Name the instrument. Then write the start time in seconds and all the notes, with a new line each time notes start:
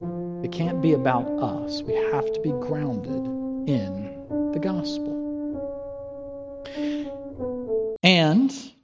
tuba
0.01 F3
0.63 C4
1.23 D4
1.86 A3
2.46 B3
3.06 C4
3.67 C#4
4.29 D4
5.53 C#4
6.74 D4
7.03 C#4
7.39 B3
7.67 A3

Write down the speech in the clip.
it can't be about us. We have to be grounded in the gospel. And